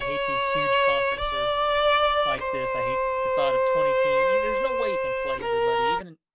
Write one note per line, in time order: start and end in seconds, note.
0.00 1.17 C#5
1.17 2.37 D5
2.39 5.39 C5
5.41 6.01 A#4